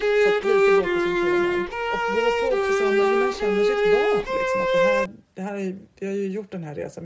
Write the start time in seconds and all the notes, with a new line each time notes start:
0.00 G#4
0.42 G4
0.83 F4
1.71 A#4
2.50 G4
3.39 G#4
4.25 C5